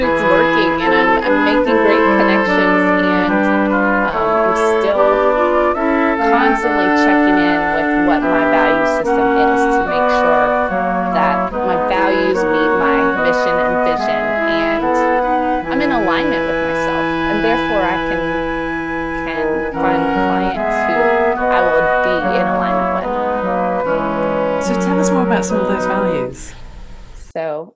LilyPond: <<
  \new Staff \with { instrumentName = "flute" } { \time 4/4 \tempo 4 = 73 b'4 a'8 b'8 c''4 d''4 | b'4 cis''4 d''4 e''8 f''16 g''16 | fis''2 e''4 fis''4 | d''4 cis''4 b'4 cis''4 |
dis''4 e''4 fis''4 gis''4~ | gis''1 | fis''4 e''4 dis''4 cis''4 | b'2 ais'4 b'4 | }
  \new Staff \with { instrumentName = "oboe" } { \time 4/4 gis'4 a'8 gis'8 a'2 | g'8 f'8 e'4 d'4 a'4~ | a'2 g'4 fis'4~ | fis'4. e'8 dis'8 gis'8 fis'4~ |
fis'4 gis'4 a'8 b'4.~ | b'1 | ais'4 gis'4 fis'4. e'8 | dis'4 cis'2 dis'4 | }
  \new Staff \with { instrumentName = "clarinet" } { \time 4/4 e'4. d'8 e'4 d'4~ | d'4 a8 a'8 g'8 f'8 e'8 cis'8 | d'2. cis'4 | b4 ais4 b8 e'8 dis'8 cis'8 |
b4. e'4 dis'8 e'4~ | e'1 | cis'4 b2 ais4 | b8 ais8 gis4 fis2 | }
  \new Staff \with { instrumentName = "bassoon" } { \time 4/4 e4 c'8 b8 a8 g8 fis4 | g4 a4 b4 cis'8 a8 | d'2 b4 ais4 | b4 fis4 gis4 ais4 |
b4 gis4 b4 e4~ | e2.~ e8 dis8 | e8 fis8 gis8 ais8 b4 fis4 | gis8 fis8 e4 fis4 b,4 | }
>>